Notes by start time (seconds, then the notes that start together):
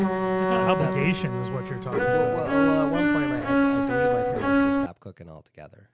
0.00 F#3
1.98 B3
2.47 C#4
2.93 D4
3.43 C#4
3.88 B3
4.41 C#4